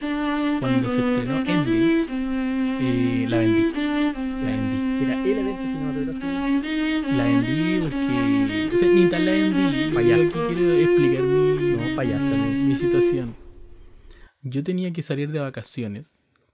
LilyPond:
\new Staff \with { instrumentName = "viola" } { \time 4/4 \tempo 4 = 145 d'4. c'8 b4 c'8 d'8 | e'4 c'2. | e'4 d'4 c'2~ | c'2. cis'4 |
dis'4 cis'4 dis'4 cis'4~ | cis'8 dis'8 f'4 dis'4 cis'8 dis'8 | f'4 ais8 f'4. fis'4 | f'8 dis'8 cis'2 f'4 | }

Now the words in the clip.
cuando se estrenó Endgame, eh, la vendí. La vendí. Era el evento cinematográfico. La vendí porque. O sea, ni tal la vendí. Yo, aquí quiero explicar mi, No, fallaste, mi, amigo. mi situación. Yo tenía que salir de vacaciones